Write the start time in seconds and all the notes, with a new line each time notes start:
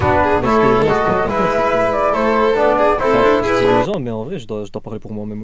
0.00 B3 D4 F#4 B4
0.22 G#4
0.41 A3 E4 A4 C#5
0.84 G#3 F#4 D#5
1.07 F#3
1.27 G#3 E4 B4 E5
1.92 D5
2.11 A3 A4 C5
2.54 B3 D4 D5
2.77 G#4
2.99 C4 E4 A4 C5
3.22 D4
3.42 E4 G#4 B4
3.66 D4